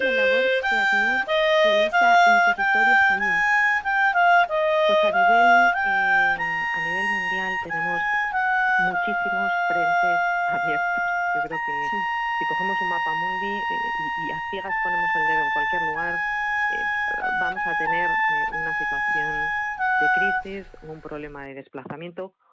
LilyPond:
\new Staff \with { instrumentName = "clarinet" } { \time 4/4 \tempo 4 = 94 c''4 g''4 dis''4 f''4 | g''4 gis''4 g''8 f''8 dis''4 | f''4 g''4 ais''2 | gis''4 fis''4 f''2~ |
f''2 ais''2~ | ais''2. a''4~ | a''4 gis''2 fis''8 gis''8 | a''4 gis''2 fis''4 | }